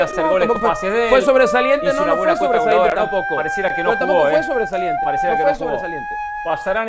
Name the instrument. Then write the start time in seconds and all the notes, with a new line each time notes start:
flute
0.00 D#5
1.19 D5
1.77 D#5
2.34 F5
2.96 G5
4.71 F5
4.97 G5
5.60 G#5